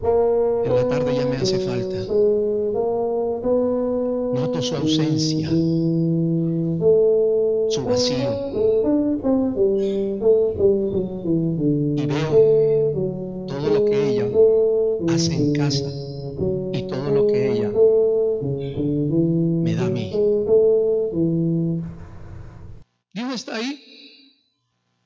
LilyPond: \new Staff \with { instrumentName = "tuba" } { \time 4/4 \tempo 4 = 88 ais4 b4 fis4 gis4 | ais4 b2 dis4 | e2 a4. b8 | cis'8 a8 d'8 c'8 g4 a8 g8 |
fis8 e8 d4 a4 fis4 | gis4 a4 e8 d8 cis4 | fis4 gis4 a4 cis8 d8 | e4 fis8 gis8 a4 e4 | }